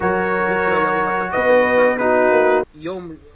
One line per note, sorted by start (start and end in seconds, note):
0.00 1.32 F#3
0.00 1.98 F#4
0.00 1.31 A#4
0.00 1.31 C#5
1.31 2.31 B3
1.31 1.99 B4
1.31 1.97 D#5
1.97 2.64 D#4
1.97 2.64 F#4
1.97 2.63 B4
2.31 2.64 A#3